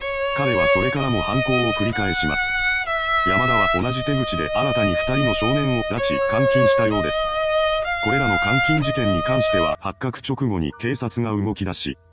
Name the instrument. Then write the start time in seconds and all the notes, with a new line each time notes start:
violin
0.00 C#5
0.96 D#5
1.92 F#5
2.86 E5
3.81 D#5
5.97 C#5
6.90 D#5
7.84 F5
8.81 D#5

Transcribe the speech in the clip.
彼はそれからも犯行を繰り返します。山田は同じ手口で新たに二人の少年を拉致、監禁したようです。これらの監禁事件に関しては発覚直後に警察が動き出し、